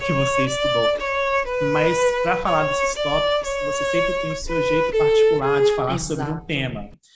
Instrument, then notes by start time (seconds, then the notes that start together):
violin
0.00 C#5
0.47 D5
0.99 C#5
1.45 B4
2.45 C#5
2.95 D5
3.43 C#5
4.48 B4
4.92 A4
5.42 G#4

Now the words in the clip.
que você estudou. Mas para falar desses tópicos, você sempre tem o seu jeito particular de falar Exato. sobre um tema.